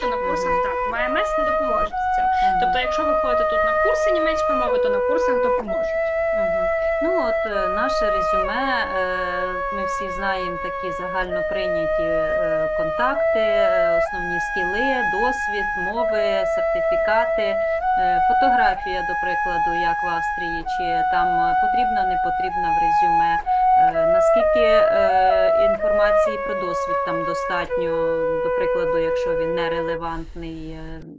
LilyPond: \new Staff \with { instrumentName = "flute" } { \time 4/4 \tempo 4 = 64 b'4 dis''4 fis''4 dis''4~ | dis''4 b'4 e''2 | dis''4 cis''2. | dis''2 e''4 gis''4~ |
gis''4 e''2 fis''4 | gis''2 fis''2 | gis''4 fis''8 e''8 dis''8 e''16 fis''16 e''8 dis''8 | cis''4. b'2~ b'8 | }